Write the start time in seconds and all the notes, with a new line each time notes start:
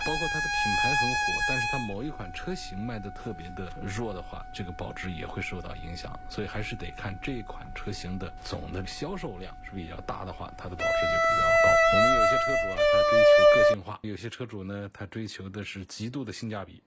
0.00 G#5
1.93 F#5
10.79 E5
12.76 D5